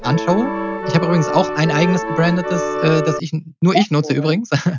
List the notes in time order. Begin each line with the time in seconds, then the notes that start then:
0.00 A3 E4 A4 C#5
0.42 G3
0.79 F#3 F#4 D5
1.23 D3
1.60 A3 G4 C#5
2.02 E4
2.39 D3 F#4 D5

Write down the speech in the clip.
anschaue. Ich habe übrigens auch ein eigenes gebrandetes, äh, das ich nur ich nutze übrigens,